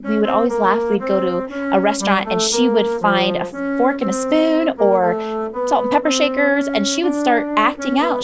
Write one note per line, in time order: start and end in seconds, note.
0.03 0.24 C#4
0.24 0.48 C4
0.48 0.98 A#3
0.99 1.49 C4
1.49 1.99 C#4
2.00 2.24 G3
2.24 2.49 A3
2.51 3.00 A#3
3.00 3.50 F3
3.52 3.99 C#4
3.99 4.74 C4
4.77 5.00 A#3
5.00 5.50 A3
5.52 6.02 B3
6.02 6.52 C4
6.52 7.01 C#4
7.01 7.76 D4
7.77 7.98 C#4
7.98 8.22 B3